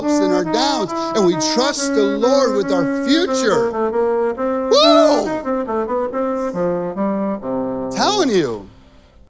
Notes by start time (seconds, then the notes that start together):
0.00 D4
0.43 D#4
0.87 E4
1.30 D#4
1.76 C#4
2.20 C4
2.60 C#4
3.26 C4
3.50 A#3
3.71 A3
3.91 A#3
4.36 C4
4.80 D4
5.24 D#4
5.43 C4
5.66 A3
5.86 B3
6.12 C4
6.53 F3
6.94 G3
7.41 C3